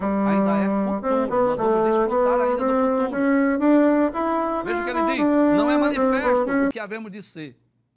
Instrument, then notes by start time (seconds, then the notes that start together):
bassoon
0.00 G3
1.02 C4
1.29 B3
1.57 A3
2.08 B3
2.58 C4
3.11 C#4
3.59 D4
4.13 E4
4.65 F4
4.92 E4
5.17 D4
5.95 C4
6.22 B3
6.45 C#4